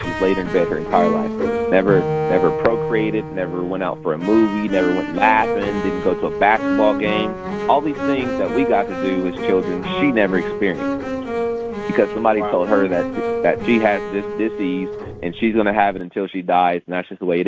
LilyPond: \new Staff \with { instrumentName = "double bass" } { \time 4/4 \tempo 4 = 128 dis'4 gis4 a4 ais4 | dis1~ | dis4 dis'4 d'4 c'8 ais8 | gis2 cis'4 fis4 |
gis4 cis'8 c'8 ais4 c'4 | ais8 gis8 fis4 gis4 cis'8 c'8 | ais4 gis2 cis'8 c'8 | ais4 gis2. | }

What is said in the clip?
She's laid in bed her entire life. Never, never procreated. Never went out for a movie. Never went laughing. Didn't go to a basketball game. All these things that we got to do as children, she never experienced because somebody wow. told her that that she has this disease and she's going to have it until she dies, and that's just the way it